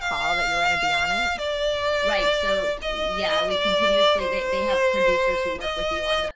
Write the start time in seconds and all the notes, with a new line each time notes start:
0.00 F5
1.38 D5
2.81 D#5
3.50 D5
4.19 C5
5.60 D#5